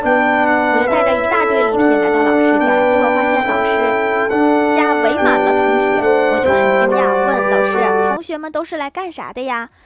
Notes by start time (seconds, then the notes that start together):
0.00 B3 D4 B4 G5
0.46 F#5
0.87 C#4 E4 E5
1.30 A4
1.72 D4 F#5
2.58 B3 B4 G5
3.44 C#4 E4 A4
4.29 D4 F#5
5.16 B3 G4 G5
6.00 A3 C5 F#5
6.45 G3 E4 G5
6.90 F#4 D5
7.32 G4 B4
7.70 F#4 A4